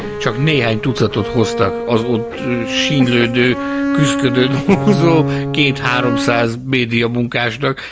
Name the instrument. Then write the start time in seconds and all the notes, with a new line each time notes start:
double bass
0.00 G#3
1.16 A#3
2.34 C4
3.50 C#4
4.68 C#3
5.87 C#4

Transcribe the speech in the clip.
csak néhány tucatot hoztak az ott sínlődő, küzdködő dolgozó két-háromszáz média munkásnak.